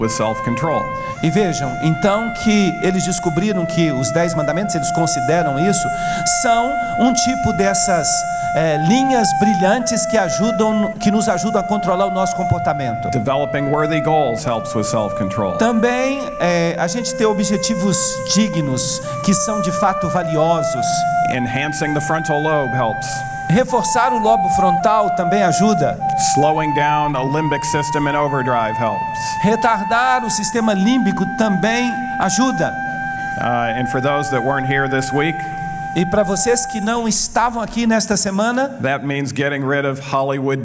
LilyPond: \new Staff \with { instrumentName = "flute" } { \time 4/4 \tempo 4 = 52 c''4 f''2 e''4 | f''2.~ f''8 g''8~ | g''8 e''4 f''2 e''8~ | e''8 d''2 c''4.~ |
c''8 d''4 e''8 f''8 g''4.~ | g''8 a''8 g''8 f''4 g''8 a''8 ais''8~ | ais''8 a''2 g''4.~ | g''1 | }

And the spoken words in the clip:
with self control. E vejam, então que eles descobriram que os dez mandamentos, eles consideram isso, são um tipo dessas é, linhas brilhantes que ajudam, que nos ajudam a controlar o nosso comportamento. Developing worthy goals helps with self control. Também é, a gente ter objetivos dignos que são de fato valiosos. Enhancing the frontal lobe helps. Reforçar o lobo frontal também ajuda. Slowing down a limbic system in overdrive helps. Retardar o sistema límbico também ajuda. Uh, and for those that weren't here this week, E para vocês que não estavam aqui nesta semana, that means getting rid of Hollywood